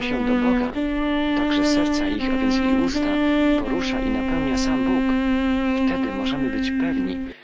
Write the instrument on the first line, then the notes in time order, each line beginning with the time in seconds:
viola
0.00 B3
0.75 D4
2.19 C4
2.93 D4
3.64 C4